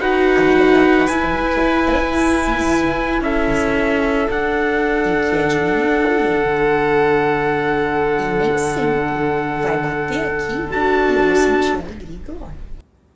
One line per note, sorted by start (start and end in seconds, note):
0.00 1.07 D#4
0.00 1.08 F#4
0.00 3.21 B4
0.00 1.07 F#5
1.07 4.28 E4
1.07 3.21 E4
1.07 3.21 G#5
3.21 4.28 C#4
3.21 11.81 A4
3.21 4.29 E5
4.28 10.70 D4
4.28 6.44 D4
4.28 10.71 F#5
6.44 10.73 D3
10.70 11.80 D4
10.70 11.77 F#4
10.70 11.78 A5